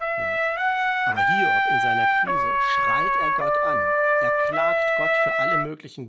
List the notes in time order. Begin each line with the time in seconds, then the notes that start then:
0.00 E5
0.57 F#5
1.16 G5
2.26 C#5
3.40 D5
4.52 E5